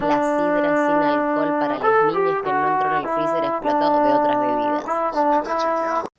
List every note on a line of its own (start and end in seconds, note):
0.00 1.80 D4
1.82 2.12 A4
2.13 2.44 G4
2.44 3.04 F#4
3.04 3.62 E4
3.62 4.83 D4
4.86 5.13 E4
5.13 5.44 D4
5.44 6.04 E4